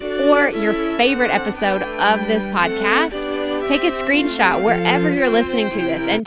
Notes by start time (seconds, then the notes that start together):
0.00 D4 F#4 A4 D5
0.52 C#4 E4 E5
1.01 C4 D4 F#5
1.54 B3 B4 G5
1.82 A3
2.04 G3
2.56 A3 C4 F#5
2.63 A4
3.10 B3 D4 G4 D5
3.60 C4 E5
4.11 A3 F4 F5
4.39 G4
4.62 F3 F4 A4
5.14 C4 C5 G5
5.70 C3 E4
5.96 A#4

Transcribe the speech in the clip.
or your favorite episode of this podcast take a screenshot wherever you're listening to this and